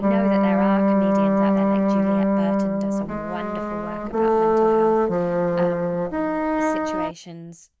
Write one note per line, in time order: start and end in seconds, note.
0.00 3.05 G3
3.07 4.09 G#3
4.12 5.08 A3
5.08 6.10 F3
6.10 7.11 D#4